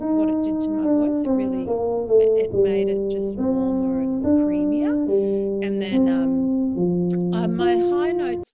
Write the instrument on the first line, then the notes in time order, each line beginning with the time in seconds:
tuba
0.00 D#4
0.83 D4
1.24 C4
1.67 A#3
2.07 A3
2.52 G3
3.37 C4
4.23 D4
5.07 G3
5.91 C4
6.75 F3
7.58 F4